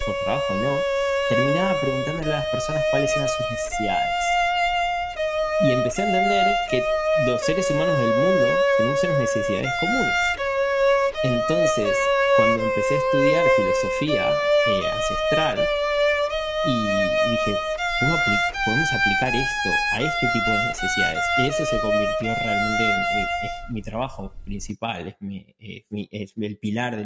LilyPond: \new Staff \with { instrumentName = "violin" } { \time 4/4 \tempo 4 = 81 cis''2. dis''4~ | dis''4 f''2 dis''4 | f''4 dis''4 cis''2~ | cis''4 f''4 cis''4 dis''4 |
cis''4 c''2 d''4 | dis''4 d''4 dis''2 | f''4 g''4 gis''4 f''4 | fis''8 f''8 dis''4 f''2 | }